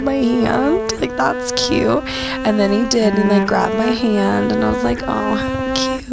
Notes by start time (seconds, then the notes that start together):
0.00 A3
0.98 B3
1.97 C4
3.00 G3
3.46 A3
3.96 B3
4.99 C4